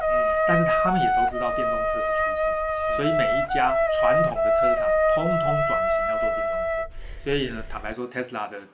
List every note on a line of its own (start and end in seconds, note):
0.00 0.86 D#5
0.86 1.29 F#5
1.30 3.02 D#5
3.02 3.45 E5
3.47 3.67 F#5
3.67 3.87 E5
3.87 4.30 D#5
4.35 4.75 E5
4.75 5.18 D#5
5.18 6.90 E5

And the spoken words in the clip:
嗯，但是他们也都知道电动车是趋势，所以每一家传统的车厂通通转型要做电动车。所以呢，坦白说，Tesla 的